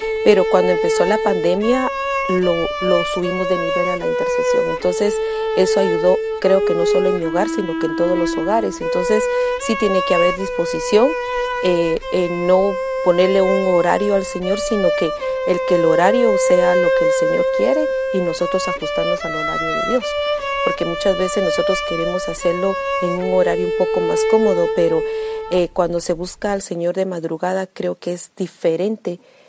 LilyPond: \new Staff \with { instrumentName = "violin" } { \time 4/4 \tempo 4 = 75 a'2 cis''4 d''4 | cis''4 b'4 a'2 | gis'4 e'2 b'4 | cis''4 b'2 c''4~ |
c''2 d''4 c''4~ | c''2. cis''8 d''8 | e''4 d''8 cis''8 d''2 | cis''4 a'2. | }